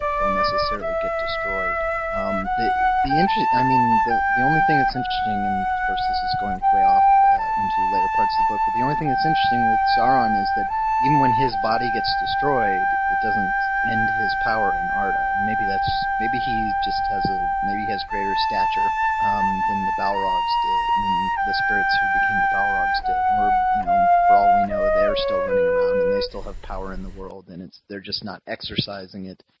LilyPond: \new Staff \with { instrumentName = "flute" } { \time 4/4 \tempo 4 = 73 d''4 e''2 fis''8. g''16 | a''4 g''4 fis''2 | g''4 a''2 g''4~ | g''4 a''4 g''2~ |
g''1~ | g''2 a''2~ | a''8 ais''4. g''2 | fis''4 f''4 dis''8 cis''8 b'4 | }